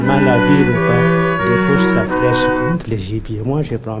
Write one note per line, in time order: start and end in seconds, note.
0.00 0.34 G3
0.00 0.71 D4
0.00 0.71 B4
0.00 1.38 B4
0.36 0.70 F#3
0.70 1.38 E3
0.70 1.37 G4
0.70 2.09 C#5
1.37 2.07 F#3
1.37 1.71 F#4
1.37 2.07 A#4
1.73 2.04 E4
2.04 2.75 B2
2.04 2.72 D#4
2.04 2.77 F#4
2.04 2.78 B4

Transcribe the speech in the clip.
malhabile ou pas, décoche sa flèche contre les gibiers. Moi, je prends